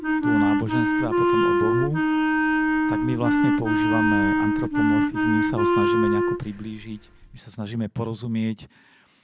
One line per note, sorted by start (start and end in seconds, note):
0.00 0.20 D#4
0.20 0.62 D4
0.66 1.08 D#4
1.08 1.91 F4
1.91 3.18 D#4
3.19 3.62 D4
3.62 4.68 D#4
4.70 5.11 D4
5.11 5.53 D#4
5.53 6.38 F4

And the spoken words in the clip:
tu o náboženstve a potom o Bohu, tak my vlastne používame antropomorfizmy, my sa ho snažíme nejako priblížiť, my sa snažíme porozumieť.